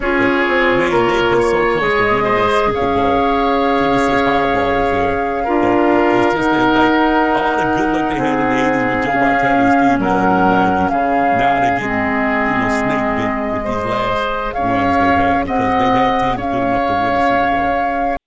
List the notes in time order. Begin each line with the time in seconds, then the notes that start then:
0.00 C#4 F4 G#4 C#5
0.48 C4
0.90 A#3 A#4
1.38 C#5
1.80 G#3 G#4 D#5
2.23 C5
2.74 C#4 C#5 F5
5.44 D4 F4 A#4
6.33 D#4 F#5
8.17 C4 G#4
9.05 C#4 F5
9.14 C#4
9.98 F#3 A#4 F#5
10.88 C#3 G#4 F5
11.79 G#3 C4 D#5
13.64 G#4 C5
14.52 C#4 C#5 F5
15.46 C4 D#5 F#5
16.36 C#4 C#5 F5